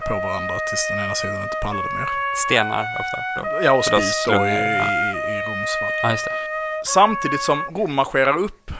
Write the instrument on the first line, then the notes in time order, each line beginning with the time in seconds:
trumpet
0.00 D#5
1.71 C#5
2.55 F#5
3.42 D#5
4.28 F5
5.13 D#5
6.86 C#5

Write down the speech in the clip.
på varandra tills den ena sidan inte pallade mer. Stenar ofta. Då. Ja, och Så då i, ja. i, i Roms fall. Ja, just det. Samtidigt som Rom marscherar upp